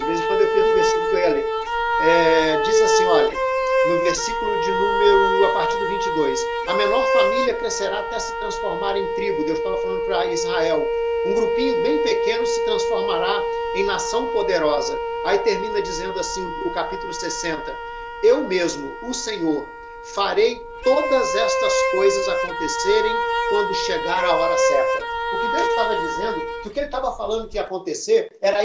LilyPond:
\new Staff \with { instrumentName = "violin" } { \time 4/4 \tempo 4 = 72 a'2 ais'4 a'4 | c''4 ais'2. | c''4 ais'2.~ | ais'1~ |
ais'1~ | ais'1~ | ais'4 c''2 ais'4~ | ais'4 c''4 ais'2 | }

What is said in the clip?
De vez em quando eu perco o versículo que eu ia ler. É, diz assim, olha, no versículo de número, a partir do 22. A menor família crescerá até se transformar em tribo. Deus estava falando para Israel. Um grupinho bem pequeno se transformará em nação poderosa. Aí termina dizendo assim o, o capítulo 60. Eu mesmo, o Senhor, farei todas estas coisas acontecerem quando chegar a hora certa. O que Deus estava dizendo, que o que ele estava falando que ia acontecer, era